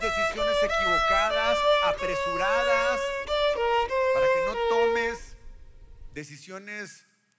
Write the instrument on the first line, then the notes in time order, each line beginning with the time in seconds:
violin
0.00 E5
0.37 D5
0.68 E5
1.29 D5
1.97 C#5
3.27 D5
3.56 A#4
3.88 C5
4.52 A#4